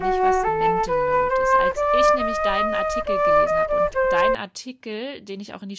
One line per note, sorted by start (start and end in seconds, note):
0.00 0.43 F#4
0.43 0.86 A4
0.87 1.29 B4
1.29 1.73 C5
1.75 2.17 D5
2.17 3.04 D#5
3.06 3.46 D5
3.46 3.67 D#5
3.68 3.89 D5
3.94 4.35 C5